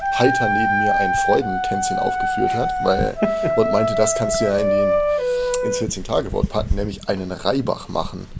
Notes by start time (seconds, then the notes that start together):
0.00 G5
1.39 F#5
3.15 E5
4.52 D5
5.18 B4